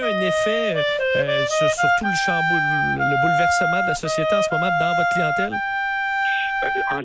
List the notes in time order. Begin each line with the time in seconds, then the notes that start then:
0.01 D#5
0.74 D5
0.99 C5
1.26 D5
1.49 D#5
1.76 F5
2.01 G5
2.98 F5
4.03 D#5
4.49 F5
5.50 G5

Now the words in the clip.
un effet sur, sur, tout le chamboule, le bouleversement de la société en ce moment dans votre clientèle? Euh, en